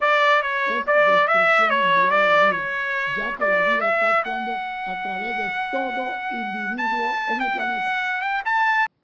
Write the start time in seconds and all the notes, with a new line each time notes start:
0.00 D5
0.42 C#5
0.86 D5
1.27 E5
1.70 C#5
2.10 D5
2.51 C#5
3.40 D5
3.80 E5
4.24 F#5
6.77 A5
7.39 G5
7.59 F#5
8.21 G5
8.45 A5